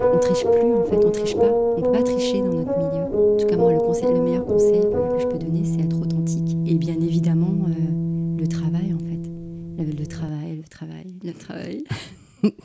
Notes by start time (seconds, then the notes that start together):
0.00 B3
0.44 A#3
0.90 G#3
1.36 A#3
1.80 B3
2.66 C#4
3.12 G#3
3.58 A#3
4.01 B3
4.48 G#3
4.93 B3
5.36 E3